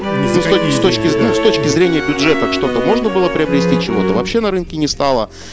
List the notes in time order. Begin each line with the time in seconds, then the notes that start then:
0.00 G3 G4 B4 D5
0.23 F4
0.43 G#3 E4
0.85 A3 A4 C#5
1.79 A#3 C#4 F#4 F#5
2.19 E5
2.62 B3 D#5
3.02 A#3 C#4 C#5
3.43 F3 G#4 B4
3.86 F#3 F#4 A#4